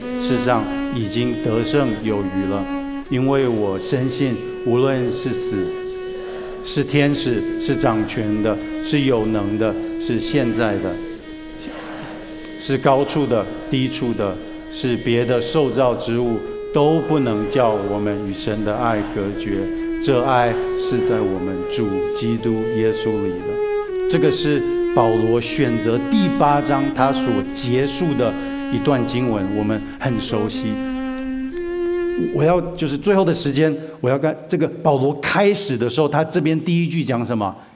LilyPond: \new Staff \with { instrumentName = "viola" } { \time 4/4 \tempo 4 = 59 b8 cis'8 dis'4 cis'4 fis'4~ | fis'2. e'4 | dis'4 e'2 dis'4~ | dis'1 |
gis'2 dis'4 e'4 | fis'4 gis'4 a'4 gis'8 fis'8 | f'4 dis'8 cis'8 dis'8 c'8 cis'4~ | cis'4. c'16 ais16 c'4 f'4 | }